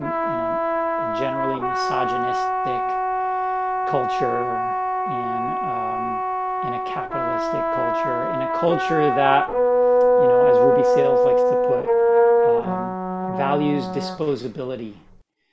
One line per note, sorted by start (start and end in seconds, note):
0.00 1.58 E4
1.61 7.10 F#4
7.10 8.68 E4
8.70 9.49 F#4
9.50 11.83 B3
11.83 12.62 A#3
12.63 14.21 F#3